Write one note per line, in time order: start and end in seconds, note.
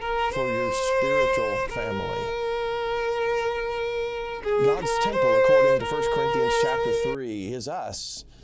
0.00 0.32 A#4
0.32 1.68 C5
1.69 4.42 A#4
4.43 4.78 G#4
4.81 5.12 A#4
5.12 5.79 C5
5.79 7.15 A#4